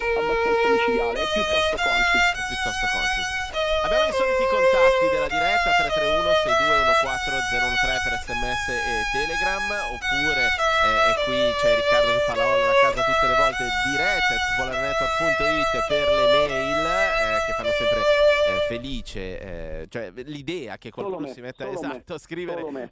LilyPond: \new Staff \with { instrumentName = "violin" } { \time 4/4 \tempo 4 = 102 ais'2 dis''4 f''4 | fis''2 dis''4 c''4~ | c''4 f''4 dis''4 e''4 | fis''2 gis''2~ |
gis''4 fis''4 e''4 d''4~ | d''4 cis''4 e''4 fis''4~ | fis''4 e''2 d''4 | e''2 d''2 | }